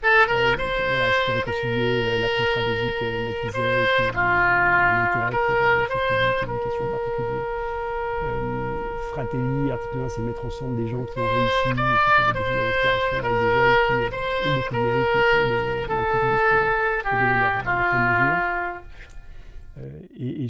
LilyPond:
\new Staff \with { instrumentName = "oboe" } { \time 4/4 \tempo 4 = 102 a'8 ais'8 c''4. ais'4.~ | ais'2 c''4 f'4~ | f'4 ais'4 c''4 ais'4~ | ais'1~ |
ais'2. c''4 | d''4 c''4. ais'4. | c''4 ais'2 a'4~ | a'4 g'4 f'2 | }